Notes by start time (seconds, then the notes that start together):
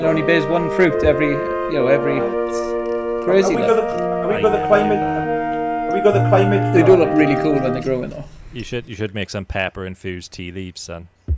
0.00 G3 G4 A#4 D#5
0.87 A3 F4 C5
1.71 A#3 A#4 D5
3.49 F#3 A#3 D#5
3.93 F3
4.36 D#3 D#4 F#5
5.22 A#3 F5
6.11 A#2 D4
6.53 G#4
6.96 D#3 A#3 G4 D#5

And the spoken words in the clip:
it only bears one fruit every, you know, every What? crazy. Have we like. got the, have we I got the never climate? knew that. Have, have we got the climate? For They do that, look really cool when they're growing though. You should you should make some pepper infused tea leaves, son.